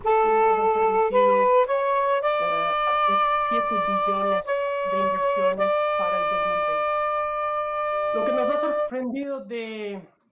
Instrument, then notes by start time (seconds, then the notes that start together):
saxophone
0.04 A4
1.11 B4
1.66 C#5
2.21 D5
4.44 C#5
5.57 D5